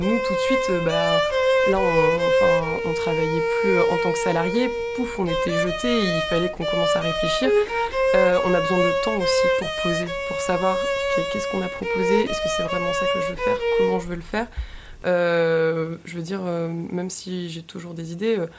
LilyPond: \new Staff \with { instrumentName = "violin" } { \time 4/4 \tempo 4 = 137 c''2 d''4 c''4 | b'4 c''4 ais'2~ | ais'1 | c''8 d''8 dis''2 d''4 |
dis''4 gis'8 ais'8 c''4 cis''4~ | cis''4 c''4 dis''4 cis''4~ | cis''2. ais'4 | dis''4 cis''4. b'8 ais'4 | }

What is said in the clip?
Nous, tout de suite, bah, là, on, enfin, on travaillait plus en tant que salarié. Pouf, on était jeté. Il fallait qu'on commence à réfléchir. Euh, on a besoin de temps aussi pour poser, pour savoir qu'est-ce qu'on a proposé, est-ce que c'est vraiment ça que je veux faire, comment je veux le faire. Euh, je veux dire, euh, même si j'ai toujours des idées,